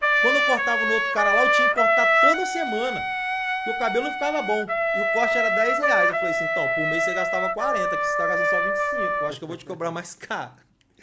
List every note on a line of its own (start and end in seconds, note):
0.01 0.57 D5
0.57 1.15 C#5
1.16 1.74 D5
1.76 2.33 E5
2.33 4.66 F#5
4.68 5.81 E5
5.81 6.11 D5
6.12 7.58 E5
7.59 9.32 D5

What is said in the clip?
Quando eu cortava no outro cara lá, eu tinha que cortar toda semana. Que o cabelo não ficava bom. E o corte era 10 reais. Eu falei assim, então, por mês você gastava 40, que você tá gastando só 25. Eu acho que eu vou te cobrar mais caro.